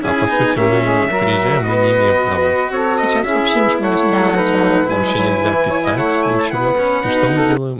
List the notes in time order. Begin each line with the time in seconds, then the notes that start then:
0.00 C#4 E4 G#4 G#5
0.28 B3 D#4
0.55 A#3 C#4 G4 E5
0.68 F#4
0.81 G#3 G#4
1.09 F#3 F#4 A#4
1.63 B3 B4 D#5
2.70 C4 A4 C#5
2.97 D#5
3.22 C#4 E4 G#4 E5
3.53 B3
3.79 A3 C#5 F#5
4.35 D#4 B4
4.84 G#3 E4 G#5
5.16 F#3
5.41 E3
5.67 C#5
5.83 D#5
5.96 A3 C#5 F#5
6.22 G#5
6.38 A5
6.50 B3 B4 F#5
6.77 C#4
7.03 B2 D#4
7.32 A4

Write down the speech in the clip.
А по сути мы приезжаем, мы не имеем права. Сейчас вообще ничего не оставляет Да, скорая да. помощь. Вообще нельзя писать ничего. И что мы делаем?